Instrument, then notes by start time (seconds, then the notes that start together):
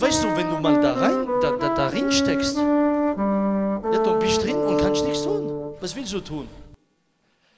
bassoon
0.00 D#4
0.62 D4
0.93 C4
1.25 B3
1.58 E4
1.91 C#4
2.53 D4
3.16 G3
3.82 A3
4.44 D3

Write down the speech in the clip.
weißt du, wenn du mal da rein, da, da, da rein steckst, ja, dann bist du drin und kannst nichts tun. Was willst du tun?